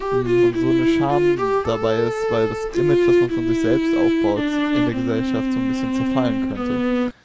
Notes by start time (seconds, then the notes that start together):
0.00 G4
0.25 F4
0.54 E4
1.10 F4
1.37 G4
1.64 A4
2.74 F4
3.29 E4
4.36 D4
4.91 C4
6.56 B3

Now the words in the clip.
Mhm. Und so eine Scham dabei ist, weil das Image, das man von sich selbst aufbaut, in der Gesellschaft so ein bisschen zerfallen könnte.